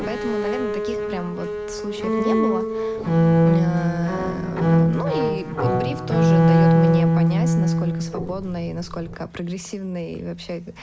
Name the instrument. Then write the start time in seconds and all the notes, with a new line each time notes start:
double bass
0.00 G#3
2.04 A3
3.05 E3
4.06 F#3
4.59 E3
5.07 D#3
5.61 B2
6.11 E3